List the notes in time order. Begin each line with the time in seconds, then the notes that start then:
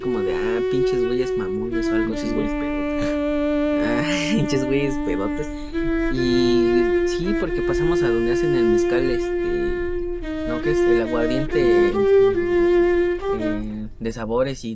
0.00 F#4
1.70 E4
2.11 D4
5.72 E4
6.15 F4
7.24 E4
7.46 F4
10.21 D#4
10.63 F4
11.04 D#4
11.50 F4
11.93 G4
12.34 F4
13.20 G4
13.39 D#4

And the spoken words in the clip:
como de, ah, pinches güeyes mamones o algo así. Pinches güey. güeyes pedotes. Ah, pinches güeyes pedotes. Y sí, porque pasamos a donde hacen el mezcal, este, ¿no? ¿Qué es? El aguardiente Aguardiente, bueno, de aguardiente. eh, de sabores y